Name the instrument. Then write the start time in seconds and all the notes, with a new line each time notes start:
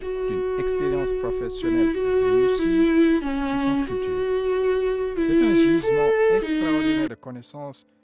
viola
0.02 F#4
1.62 E4
1.94 F#4
2.58 E4
3.21 C#4
3.87 F#4
5.16 E4
5.83 A4
6.42 D#4